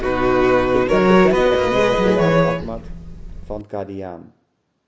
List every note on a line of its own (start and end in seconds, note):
0.00 0.90 B2
0.00 0.88 D#4
0.00 0.86 F#4
0.00 0.88 B4
0.87 1.31 F#3
0.87 1.74 F#4
0.87 1.30 A#4
0.87 1.31 C#5
1.31 1.52 B3
1.31 2.60 B4
1.31 2.18 D#5
1.54 1.72 A#3
1.72 1.93 G#3
1.72 2.61 G#4
1.98 2.17 F#3
2.17 2.61 E3
2.17 2.61 C#5